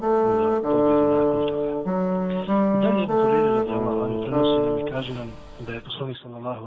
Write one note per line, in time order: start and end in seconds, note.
0.00 0.61 A3
0.62 1.84 D3
1.84 2.45 F#3
2.46 3.07 G3
3.07 3.65 A3
3.65 4.26 A2
4.30 4.91 D3